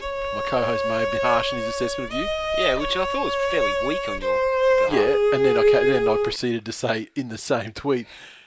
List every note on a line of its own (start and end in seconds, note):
0.00 2.10 C#5
2.10 2.79 D#5
2.79 4.20 C#5
4.21 4.90 C5
4.90 6.31 G#4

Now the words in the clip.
My co-host may have been harsh in his assessment of you. Yeah, which I thought was fairly weak on your behalf. Yeah, and then I ca- then I proceeded to say in the same tweet,